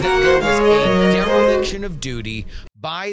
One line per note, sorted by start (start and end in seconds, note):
0.00 0.40 A#3
0.00 0.41 F#4
0.00 0.21 A#4
0.00 0.40 F#5
0.23 0.43 C5
0.40 0.81 G#3
0.40 0.84 G#4
0.40 1.25 C#5
0.40 0.61 F5
0.64 1.66 D#5
0.84 1.22 F#3
0.84 1.24 A#4
1.22 1.64 G#3
1.22 1.45 G#4
1.22 1.66 C5
1.47 1.68 F#4